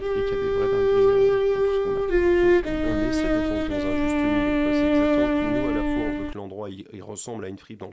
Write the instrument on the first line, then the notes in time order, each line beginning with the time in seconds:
viola
0.00 G4
2.09 F4
2.64 D#4
3.69 D4